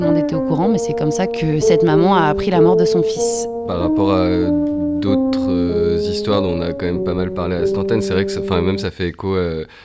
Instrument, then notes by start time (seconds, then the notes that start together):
tuba
0.01 D4
0.32 C4
0.61 A#3
1.60 A3
1.88 G3
2.53 A3
3.16 A#3
3.79 D#4
4.42 D4
5.06 C4
5.68 G#3
6.29 C#4
6.93 F#3
7.58 G3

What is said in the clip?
le monde était au courant, mais c'est comme ça que cette maman a appris la mort de son fils par rapport à d'autres euh, histoires dont on a quand même pas mal parlé à cette antenne, c'est vrai que même ça fait écho à